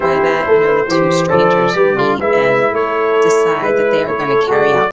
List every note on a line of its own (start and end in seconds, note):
0.00 0.21 C4
0.00 0.86 E4
0.00 0.43 G4
0.00 1.30 C5
0.21 0.43 B3
0.45 0.87 A3
0.45 0.64 A4
0.64 0.86 B4
0.87 1.31 E3
0.87 1.29 G4
0.87 1.75 C5
1.29 1.74 F3
1.29 1.73 A4
1.29 2.18 D5
1.74 2.18 G3
1.74 1.97 G4
1.74 1.97 B4
1.97 2.19 F4
1.97 2.19 A4
2.19 2.71 G#3
2.19 4.46 E4
2.19 2.74 B4
2.19 2.74 E5
2.71 3.59 A3
2.71 3.62 A4
2.71 3.62 C#5
3.61 4.04 G#3
3.61 4.06 B4
4.06 4.49 A3
4.06 4.91 A4
4.06 4.50 C#5
4.46 4.71 G#3
4.46 4.90 F#4
4.46 4.91 D5
4.73 4.91 F#3